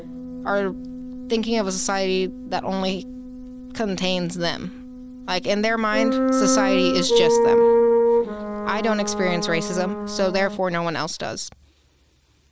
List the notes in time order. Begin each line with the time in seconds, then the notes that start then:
0.00 B3
5.91 C4
7.07 A#3
8.24 G#3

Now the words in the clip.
are thinking of a society that only contains them. Like in their mind, society is just them. I don't experience racism, so therefore no one else does.